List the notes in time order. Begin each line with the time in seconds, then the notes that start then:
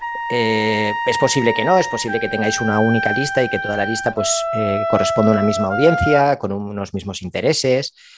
0.00 A#5
2.07 G5
4.15 E5
5.68 F5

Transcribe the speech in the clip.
es posible que no, es posible que tengáis una única lista y que toda la lista pues, corresponda a una misma audiencia, con unos mismos intereses,